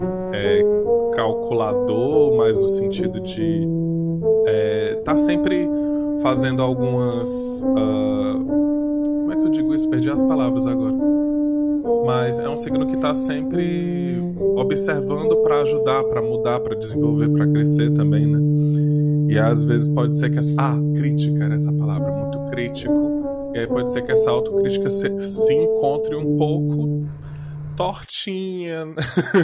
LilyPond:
\new Staff \with { instrumentName = "tuba" } { \time 4/4 \tempo 4 = 71 fis8 gis8 ais4 b8 a8 g8 fis8 | e4 a4 d'4. c'8 | b4 c'4 d'4 dis'4 | c'4 d'4 ais4 c'4 |
f4 g4 a2 | d1~ | d2 cis'4 d'8 cis'8 | b8 a8 g4 a4 d4 | }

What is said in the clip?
é, calculador, mas no sentido de é, tá sempre fazendo algumas. Uh, como é que eu digo isso? Perdi as palavras agora. Mas é um signo que tá sempre observando para ajudar, para mudar, para desenvolver, para crescer também, né? E às vezes pode ser que essa. Ah, crítica era essa palavra, muito crítico. E aí pode ser que essa autocrítica se, se encontre um pouco tortinha